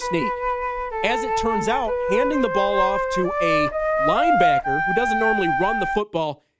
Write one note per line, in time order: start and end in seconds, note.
0.00 0.90 B4
0.90 1.83 A4
1.86 2.32 B4
2.32 3.23 C5
3.23 3.70 D5
3.71 4.15 D#5
4.15 4.61 F5
4.63 6.00 G5